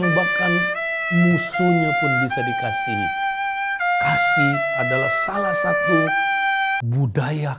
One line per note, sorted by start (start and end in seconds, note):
0.02 0.74 D5
0.74 1.50 E5
1.52 2.28 F5
2.29 3.79 G5
3.79 4.53 F5
4.53 5.29 E5
5.34 6.06 D5
6.06 6.80 G5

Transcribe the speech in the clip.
yang bahkan musuhnya pun bisa dikasihi. Kasih adalah salah satu budaya